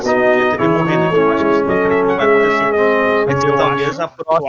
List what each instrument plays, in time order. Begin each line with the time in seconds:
0.00 tuba B3, trombone D#4, horn F#4, trumpet D#5
0.56 tuba E3, trombone E4, horn G#4, trumpet C#5
0.86 trombone D#4, horn F#4
1.10 tuba A3, trombone C#4, horn E4
1.39 tuba G#3
1.66 tuba F#3, horn A4, trumpet D#5
1.90 trumpet E5
2.08 trumpet F#5
2.19 tuba G#3, horn G#4, trumpet E5
2.72 trombone C4, trumpet D#5
3.26 tuba C#3, trombone C#4, trumpet C#5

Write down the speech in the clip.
Se um dia a TV morrer, né? Que eu acho que isso não, não vai acontecer. Mas Eu talvez acho- a próxima.